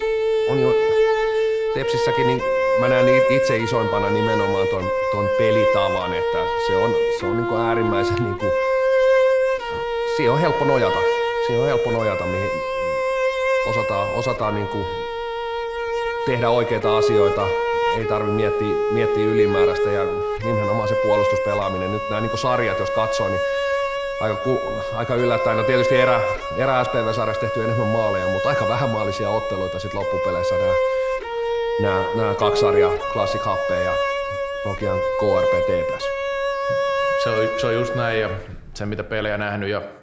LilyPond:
\new Staff \with { instrumentName = "violin" } { \time 4/4 \tempo 4 = 50 a'4. ais'8 c''4 ais'4 | c''4 ais'4 f'4 c''4 | ais'2 c''2 | ais'2 gis'8 ais'8 gis'4~ |
gis'4 c''4 cis''2~ | cis''4 c''4 cis''2~ | cis''4 c''4 ais'4 gis'8 cis''8~ | cis''4 c''4 cis''2 | }